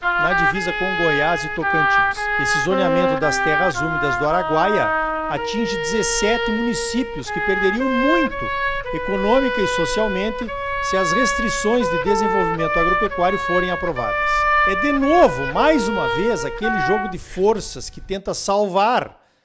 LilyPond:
\new Staff \with { instrumentName = "oboe" } { \time 4/4 \tempo 4 = 112 f'8 g'8 gis'2 g'4 | gis'4 c'4 g'4 f'4 | dis'2 ais'2~ | ais'4. gis'4 c''4 cis''8~ |
cis''8 b'2. cis''8~ | cis''2 b'8 a'4 d''8~ | d''8 cis''4. d''2 | cis''8 b'8 ais'2 fis'4 | }